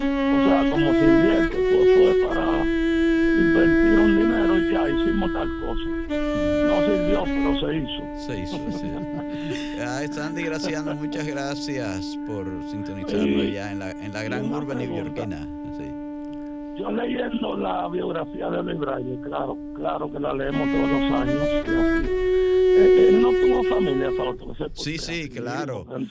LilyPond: \new Staff \with { instrumentName = "viola" } { \time 4/4 \tempo 4 = 79 cis'4 e'4 fis'4 e'4~ | e'1 | d'4. cis'8 d'2~ | d'1~ |
d'1~ | d'1~ | d'2. cis'4 | d'8 e'8 fis'2. | }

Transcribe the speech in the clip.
o sea, como se invierte, pues fue para invertir un dinero y ya hicimos tal cosa. No sirvió, pero se hizo. Se hizo, sí. ah, Sandy Graciano, muchas gracias por sintonizarnos ya en la, en la gran urbe neoyorquina. Sí. Yo leyendo la biografía de Luis Braille, claro, claro que la leemos todos los años y así. Eh, él no tuvo familia, Fausto. Sí, sí, claro.